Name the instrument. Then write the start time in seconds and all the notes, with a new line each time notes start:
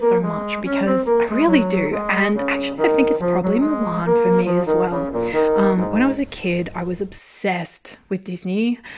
bassoon
0.00 A#3
0.21 G#3
0.63 C#4
0.85 C4
1.05 A#3
1.29 G#3
1.46 F#3
1.91 G#3
2.33 C#3
2.77 D#3
3.20 F3
3.42 F#3
3.59 G#3
4.05 A#3
4.44 F3
4.65 D#3
4.90 C#3
5.12 A#2
5.32 D#3
5.76 G#2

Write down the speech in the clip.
so much? Because I really do. And actually, I think it's probably probably Mulan for me as well. Um, when I was a kid, I was obsessed with Disney.